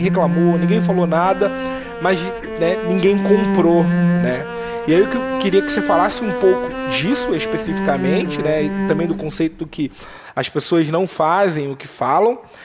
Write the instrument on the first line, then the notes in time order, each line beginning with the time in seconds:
cello
0.00 F3
1.22 C4
1.82 A#3
2.44 A3
3.08 G3
3.65 F3
4.29 A#3
4.91 C4
5.50 D4
6.11 B3
6.71 C4
7.02 B3
7.36 A3
7.67 G3
7.94 F#3
8.25 D3
8.57 G3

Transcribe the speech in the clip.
reclamou, ninguém falou nada, mas né, ninguém comprou. Né? E aí eu queria que você falasse um pouco disso especificamente, né? também do conceito do que as pessoas não fazem o que falam,